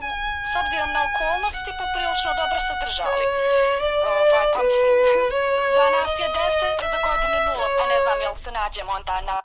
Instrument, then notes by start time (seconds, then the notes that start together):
violin
0.00 G#5
1.53 F#5
3.05 C#5
3.79 D5
4.57 B4
5.30 C#5
6.04 D#5
6.81 E5
7.57 C#5